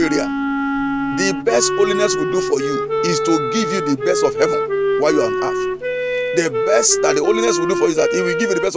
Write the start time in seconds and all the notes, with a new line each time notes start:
0.00 C#4
1.46 F#4
2.55 G#4
2.87 A4
3.97 G#4
4.33 A4
4.68 G4
5.04 F#4
5.80 B4
6.51 A4
6.88 G4
7.21 F4
7.93 A#4